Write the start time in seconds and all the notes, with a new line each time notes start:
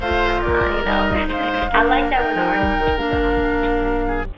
0.00 A3 F4 C5 F5
0.41 A#3 A#4 D5
0.64 G#3
0.83 G3 D#4 D#5
1.28 G#3 C5 F5
1.71 A#3 D4 A#4
2.12 D#3 D#4 G5
2.34 F3
2.55 G3
2.78 D#3
2.97 A#3 D4 F5
4.07 G#4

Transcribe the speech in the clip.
nah, you know. I like that when the artist is super humble. You know what I mean?